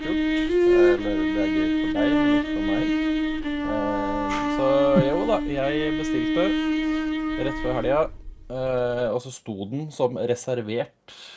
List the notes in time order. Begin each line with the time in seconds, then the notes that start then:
0.00 D#4
0.49 F4
0.98 D#4
1.95 D4
2.43 D#4
3.43 D4
5.61 D#4